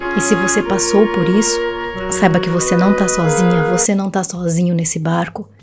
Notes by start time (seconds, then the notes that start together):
0.00 C#4 F4 G#4 C#5
0.64 A#3 A#4
1.93 F#3 F#4
2.57 B3 B4 D#5
3.20 A#3 G#4 F5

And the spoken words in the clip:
E se você passou por isso, saiba que você não tá sozinha, você não tá sozinho nesse barco.